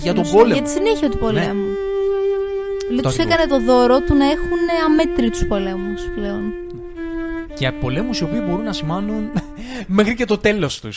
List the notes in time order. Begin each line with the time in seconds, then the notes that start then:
0.00 D4
1.05 G4
3.19 F4
6.94 E4
7.48 D4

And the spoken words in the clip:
στην για τον ουσία, πόλεμο. Για τη συνέχεια του πολέμου. Δηλαδή Αυτό τους ακριβώς. έκανε το δώρο του να έχουν αμέτρητους πολέμους πλέον. Και πολέμους οι οποίοι μπορούν να σημάνουν μέχρι και το τέλος τους.